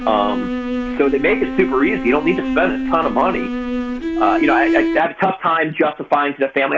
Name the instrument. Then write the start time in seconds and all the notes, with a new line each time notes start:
viola
0.00 B3
1.02 C4
3.00 B3
4.01 E4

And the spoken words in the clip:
Um, so they make it super easy. You don't need to spend a ton of money. Uh, you know, I, I have a tough time justifying to the family.